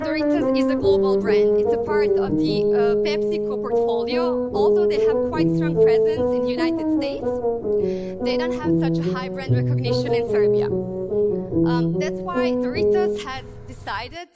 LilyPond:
\new Staff \with { instrumentName = "tuba" } { \time 4/4 \tempo 4 = 146 dis'8 d'8 c'4 g4 gis4 | ais8 gis8 g8 dis8 gis2~ | gis4 ais4 b4 gis4 | a8 b8 e4 a4 b4 |
e'8 dis'8 cis'8 b8 ais8 gis8 fis4 | b4 e4 fis4 b,4 | b8 ais8 gis4 fis4 gis8 fis8 | e4 fis4 b4 gis4 | }